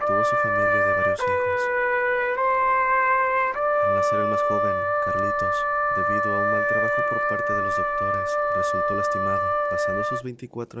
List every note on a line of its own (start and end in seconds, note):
0.00 1.18 D5
1.19 2.36 B4
2.36 3.54 C5
3.55 10.26 D5